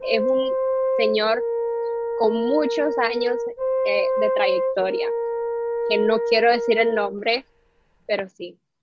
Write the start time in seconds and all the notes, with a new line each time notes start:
0.00 C5
1.21 A#4
3.57 C5
4.78 A#4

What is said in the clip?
Es un señor con muchos años eh, de trayectoria, que no quiero decir el nombre, pero sí,